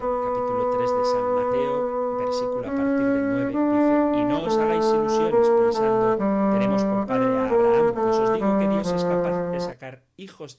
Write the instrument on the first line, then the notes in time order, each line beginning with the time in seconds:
bassoon
0.00 B3
2.64 C#4
3.52 D4
4.44 A3
5.29 A#3
5.72 A3
6.18 G3
7.07 C4
7.48 A#3
7.94 A3
8.39 G3
8.82 F3